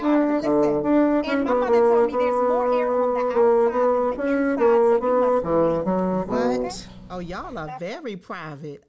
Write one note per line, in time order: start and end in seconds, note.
0.00 0.42 D4
0.42 0.82 D3
0.82 1.24 D4
1.26 1.45 C#4
1.45 1.66 B3
1.66 2.08 A#3
2.11 3.33 B3
3.33 3.71 A#3
3.71 4.12 B3
4.17 4.58 C#4
4.58 4.99 A#3
4.99 5.41 B3
5.43 5.84 E3
5.84 6.26 F#3
6.26 6.68 B2